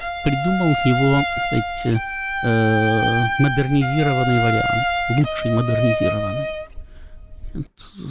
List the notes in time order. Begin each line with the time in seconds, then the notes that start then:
0.00 F5
1.94 G5
3.80 F5
5.23 D#5